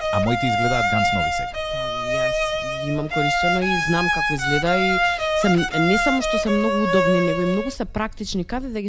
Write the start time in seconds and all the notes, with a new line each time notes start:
0.00 D#5
0.26 F5
1.53 D#5
3.10 F5
3.61 G#5
4.38 F#5
4.66 F5
5.18 D#5
5.43 F5
5.57 F#5
5.71 F5
6.20 D#5
6.46 C#5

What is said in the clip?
А моите изгледаат ганц нови сега. Па јас ги имам користено и знам како изгледа и се не само што се многу удобни, него и многу се практични каде да ги